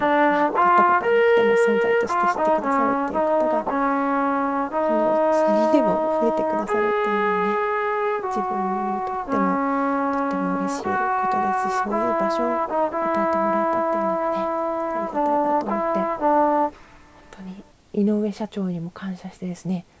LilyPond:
\new Staff \with { instrumentName = "trombone" } { \time 4/4 \tempo 4 = 115 d'4 f'4 ais'2 | f'8 dis'8 cis'4 dis'4 cis'4~ | cis'4 dis'2.~ | dis'8. gis'2. fis'16~ |
fis'4.~ fis'16 cis'2~ cis'16~ | cis'8. fis'2 e'4~ e'16~ | e'16 dis'8 e'2.~ e'16~ | e'4 d'4 e'4 d'4 | }